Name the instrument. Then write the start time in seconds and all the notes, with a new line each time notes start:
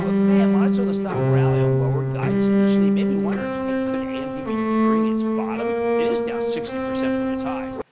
double bass
0.00 G3
1.13 C3
2.23 G3
3.34 C4
4.45 A3
5.57 A#3
6.67 C4